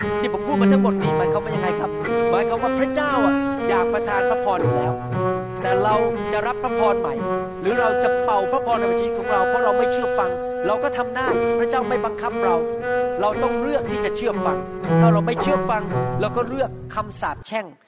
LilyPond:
\new Staff \with { instrumentName = "double bass" } { \time 4/4 \tempo 4 = 117 gis4 g4 dis4 gis4 | ais4 c'4 cis'4 ais4 | b4 b,4 fis4 b8 ais8 | gis4 ais4 fis4 b4~ |
b4 ais4 b2~ | b2 ais4 gis4 | ais4 b4 ais4 gis4 | fis4 e4 fis4 b,4 | }